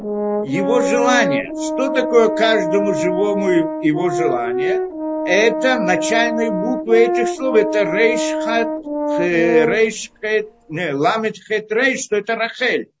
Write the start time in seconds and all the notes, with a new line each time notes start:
0.00 G#3
0.46 C#4
1.47 D#4
3.92 F4
4.41 F#4
4.90 D#4
6.86 F4
7.35 D#4
8.84 D4
9.31 A#3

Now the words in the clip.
его желание. Что такое каждому живому его желание? Это начальные буквы этих слов. Это рейшхат рейш хет, не, ламет хет рейш, что это Рахель.